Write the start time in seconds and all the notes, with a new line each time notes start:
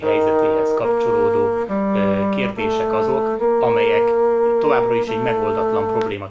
0.01 D#3
0.82 A#3
1.67 G3
2.56 A3
3.38 A#3
5.06 A3